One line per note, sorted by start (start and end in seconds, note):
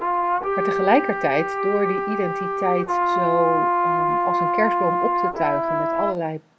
0.00 0.41 F4
0.43 2.87 G4
2.87 5.34 F4
5.35 6.15 E4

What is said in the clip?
Maar tegelijkertijd, door die identiteit zo ehm, als een kerstboom op te tuigen met allerlei